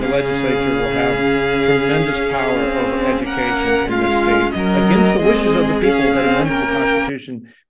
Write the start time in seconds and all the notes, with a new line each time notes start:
0.00 C#3 C#4 G#4 F5
1.91 C#4
2.58 C4
3.23 A#3 A#4 F#5
3.86 G#3 F4 F5
4.51 F#3 D#5
4.57 A#4
5.16 G#3 C4 G#4
5.83 C#4 F5
6.15 C4
6.44 A#3 A#4 G5